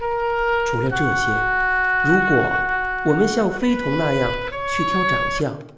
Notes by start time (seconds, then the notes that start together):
0.00 A#4
0.89 F#4
3.60 B4
4.51 C#5